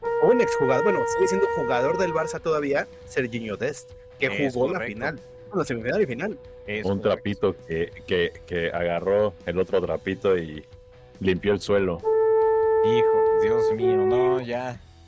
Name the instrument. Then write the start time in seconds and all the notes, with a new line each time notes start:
horn
0.02 A#4
2.39 B4
12.02 A4
13.79 F#4